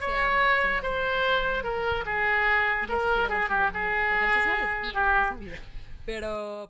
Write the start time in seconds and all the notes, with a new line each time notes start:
0.00 C#5
0.82 C5
1.63 A#4
2.05 G#4
2.88 A#4
3.29 G#4
3.49 G4
3.74 G#4
4.94 G4